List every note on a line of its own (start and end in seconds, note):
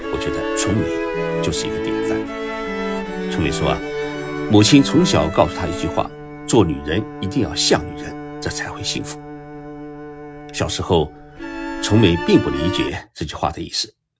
0.00 0.40 C#4
0.00 1.14 E4
0.00 0.75 A4
0.00 0.75 C#5
0.40 0.75 D4
0.75 1.13 E4
0.75 1.50 G#4
0.75 1.49 B4
1.13 1.51 E3
1.13 1.52 D4
1.49 2.26 A2
1.49 3.04 C#4
1.49 2.27 E4
1.49 2.25 A4
2.26 2.64 A3
2.26 3.41 A4
2.26 3.02 E5
2.66 3.04 G3
3.05 3.43 F#3
3.05 5.33 D4
3.05 4.57 F#5
3.42 3.79 E3
3.42 3.80 G4
3.79 4.55 D3
3.79 4.15 A4
4.15 4.53 F#4
4.56 5.31 G3
4.56 5.30 B4
4.56 6.08 E5
5.30 6.05 A3
5.30 6.08 C#4
5.30 12.14 A4
6.05 11.36 D3
6.05 11.38 D4
6.05 11.40 F#5
11.38 12.15 C#4
11.38 12.14 E4
11.38 12.55 A5
12.15 12.89 D4
12.15 12.89 F4
12.15 12.89 D5
12.55 12.89 A#5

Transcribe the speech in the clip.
我觉得春梅就是一个典范。春梅说啊，母亲从小告诉她一句话：做女人一定要像女人，这才会幸福。小时候，春梅并不理解这句话的意思。